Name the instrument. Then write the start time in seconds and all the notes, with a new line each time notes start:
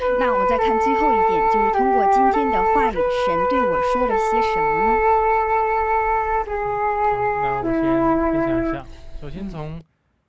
flute
0.00 B4
0.58 A4
1.73 G4
2.32 A4
2.94 B4
4.09 A4
6.46 G#4
7.62 E4